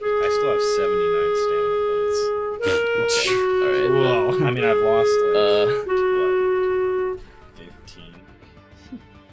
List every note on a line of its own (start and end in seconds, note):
0.00 2.59 G#4
2.59 3.24 A#4
3.25 4.55 F#4
4.57 5.85 G#4
5.85 7.16 F#4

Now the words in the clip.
I still have 79 stamina points. Okay. All right. Whoa. I mean, I've lost like Uh, what, 15.